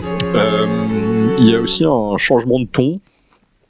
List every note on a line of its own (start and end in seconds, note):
0.00 0.89 F3
0.00 1.77 C#4
0.00 0.88 G#4
0.00 0.87 C#5
0.87 1.79 F#3
0.87 1.80 F#4
0.87 1.76 A4